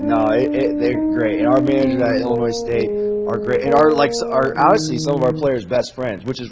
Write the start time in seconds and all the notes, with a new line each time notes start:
0.00 D4
0.93 D#4
1.38 D4
1.80 C4
2.26 A#3
2.72 G#3
3.64 A#3
4.55 D#3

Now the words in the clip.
No, it, it, they're great. And our managers at Illinois State are great, and are like are honestly some of our players' best friends, which is